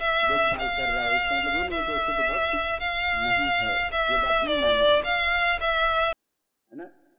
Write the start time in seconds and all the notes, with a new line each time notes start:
0.00 E5
0.59 F5
1.70 E5
2.79 F5
3.91 E5
4.46 D5
5.04 F5
5.60 E5